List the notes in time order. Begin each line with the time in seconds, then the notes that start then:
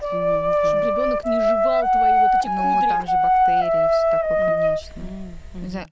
0.00 D5
1.22 E5
1.81 F#5
2.42 G#5
3.05 F#5
3.61 E5
4.22 D#5